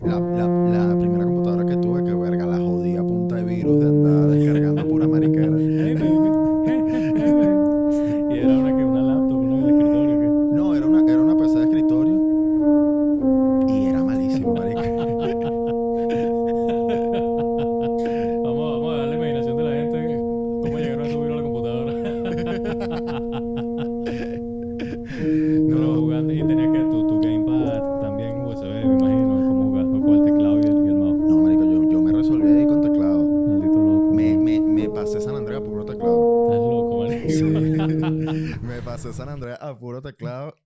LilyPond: \new Staff \with { instrumentName = "tuba" } { \time 4/4 \tempo 4 = 50 f2. d4 | dis4 dis'4 d'4 c'4 | d'4 dis'4. d'8 c'4 | ais1~ |
ais1~ | ais4 dis4 dis'4 cis'4 | c'4 d'4 dis'4 d'4 | dis'4 gis4 ais4 dis4 | }